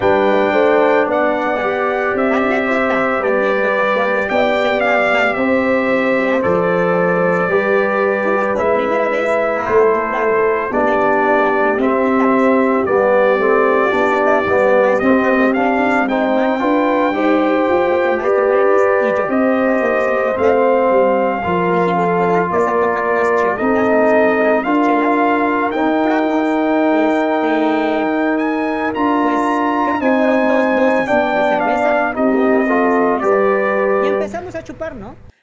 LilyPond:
<<
  \new Staff \with { instrumentName = "trumpet" } { \time 4/4 \tempo 4 = 56 g''4 fis''4 e''4 d''4 | g''8 f''8 e''4 d''2 | e''4 c''4 d''4 e''4 | d''2 dis''8 f''8 g''4~ |
g''4 d''4 dis''4 f''4~ | f''4 d''4 dis''4 f''4 | g''2~ g''8 gis''8 ais''4 | gis''4 g''8 f''8 dis''4 d''4 | }
  \new Staff \with { instrumentName = "horn" } { \time 4/4 b'8 c''8 d''4. c''8 b'4 | d''4 c''2 b'4~ | b'4 a'4 g'2~ | g'2. c''8 b'8 |
c''4 b'4 c''2 | ais'8 a'8 ais'4 a'4 ais'4~ | ais'1 | c''4 d''4 g'8 a'8 b'4 | }
  \new Staff \with { instrumentName = "trombone" } { \time 4/4 d'4. g'2~ g'8~ | g'2 a'4 g'4 | e'2 d'4 c'4 | b8 c'8 d'8 b8 c'8 d'8 dis'8 f'8 |
g'2. c'4 | f'2 dis'4 f'4 | dis'2. f'4 | dis'4 d'4 dis'8 f'8 g'4 | }
  \new Staff \with { instrumentName = "tuba" } { \time 4/4 g8 a8 b4 c'4 g4 | b4 c'4 f4 g4 | gis4 a4 b4 c'4 | g8 a8 b8 g8 c'4. d'8 |
dis'8 f'8 g'4 c'8 ais8 a8 g8 | f4 ais4 c'4 d'4 | dis'2. d'4 | c'4 b4 c'4 g4 | }
>>